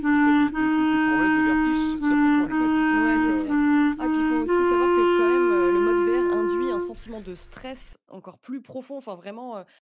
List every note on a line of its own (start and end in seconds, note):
0.00 0.50 D4
0.51 1.98 D#4
1.98 2.47 D4
2.47 3.45 D#4
3.45 3.94 D4
3.95 4.45 D#4
4.45 6.93 F4